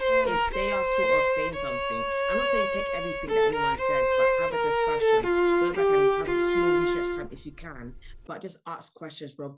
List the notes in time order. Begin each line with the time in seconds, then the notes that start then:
0.00 C5
0.25 A#4
0.52 C5
1.52 C#5
3.28 A4
3.52 A#4
3.78 C5
4.51 A#4
5.00 A4
5.23 F4
5.75 G4
6.26 F4